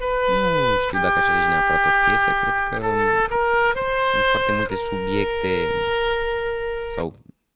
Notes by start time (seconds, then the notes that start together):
0.00 B4
0.93 G4
2.81 A4
3.30 A#4
3.75 C5
4.69 A#4